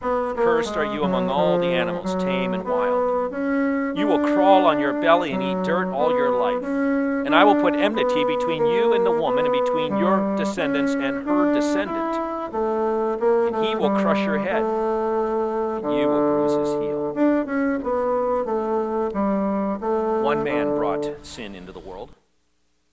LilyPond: \new Staff \with { instrumentName = "bassoon" } { \time 4/4 \tempo 4 = 91 b8 ais8 gis8 fis8 f4 fis4 | b4 cis'4 d'2 | fis4 b4 cis'4 d'4 | b4 ais4 b4 g4 |
cis'4 d'4 e'4 a4 | ais8 a8 g4 a2 | d2 d'8 cis'8 b4 | a4 g4 a4 d4 | }